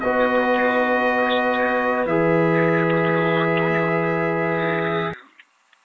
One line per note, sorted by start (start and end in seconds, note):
0.00 2.06 B3
0.00 2.07 F#4
0.00 5.13 B4
0.00 2.05 D#5
2.06 5.12 E3
2.06 5.13 G#4
2.06 5.13 E5